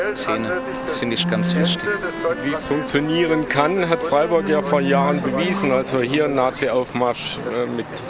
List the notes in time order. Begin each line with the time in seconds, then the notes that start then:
0.00 C4
1.17 F3
1.74 F4
2.02 E4
2.33 D4
2.61 C4
2.92 B3
3.49 C4
3.77 B3
4.09 A3
4.36 G3
4.64 F3
5.22 G3
5.83 C3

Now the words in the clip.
Szene. Das finde ich ganz wichtig. Wie es funktionieren kann, hat Freiburg ja vor Jahren bewiesen. Also hier ein Nazi-Aufmarsch äh, mit